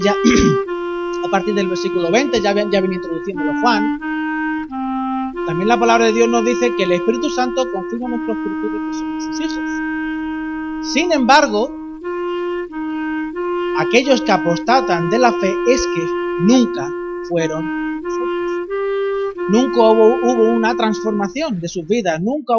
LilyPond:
\new Staff \with { instrumentName = "clarinet" } { \time 4/4 \tempo 4 = 90 g'4 f'2.~ | f'4 d'4 dis'4 c'4 | f'1 | dis'1~ |
dis'2 f'4 dis'4 | f'4 dis'4 f'2~ | f'2 dis'4 f'4 | g'4 f'2. | }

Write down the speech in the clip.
ya a partir del versículo 20, ya, ya viene introduciéndolo Juan. También la palabra de Dios nos dice que el Espíritu Santo confirma nuestro espíritu de que somos sus hijos. Sin embargo, aquellos que apostatan de la fe es que nunca fueron de nosotros. Nunca hubo, hubo, una transformación de sus vidas, nunca